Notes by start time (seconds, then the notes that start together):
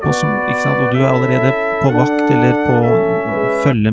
0.00 B3 F#4 B4 D5
0.94 C#4 E4 A4 E5
1.88 D4 F#5
2.82 A3 C#4 E5
3.26 B4
3.33 G#3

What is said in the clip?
på, som, og du er allerede på vakt eller på å følge